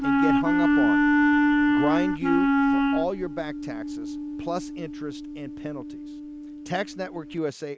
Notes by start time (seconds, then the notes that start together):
0.00 C#4
0.43 D4
2.21 C#4
3.04 D4